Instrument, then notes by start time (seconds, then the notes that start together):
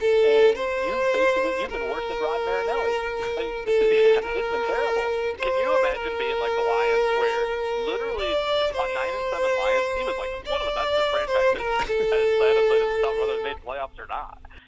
violin
0.00 A4
0.55 C5
1.69 A#4
3.65 A4
4.22 A#4
5.39 C5
5.94 A#4
8.18 D5
8.72 C5
10.45 D5
11.27 C5
11.58 A#4
11.87 A4